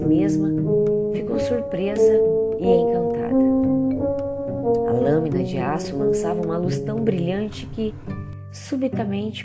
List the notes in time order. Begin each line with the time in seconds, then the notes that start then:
0.00 D#3
0.64 G#3
1.31 C#4
1.95 A3
2.64 A#3
3.29 C4
3.98 C#4
4.63 A#3
5.31 F#3
5.98 G#3
6.64 C#3